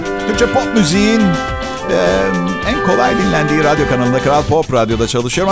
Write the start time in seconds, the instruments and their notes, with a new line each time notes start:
0.00 tuba G3, cello D4, oboe B4 F5
0.91 cello C4, tuba C4, oboe G4 E5
1.78 tuba F#3, oboe A4 D5
2.71 tuba G3, cello B3, oboe G4
3.15 cello A3
3.61 cello B3